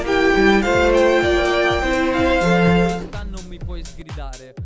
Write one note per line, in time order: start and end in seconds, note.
0.00 0.30 A#3
0.00 0.64 E4
0.00 0.63 G4
0.00 0.62 G5
0.35 0.65 G3
0.62 1.23 A3
0.62 1.82 F4
0.62 1.22 C5
0.62 0.91 F5
0.93 2.12 G5
1.22 1.82 A#3
1.22 1.82 D5
1.82 2.40 C4
1.82 2.42 E4
1.82 3.00 C5
2.12 3.01 F5
2.40 2.99 F3
2.40 3.01 A4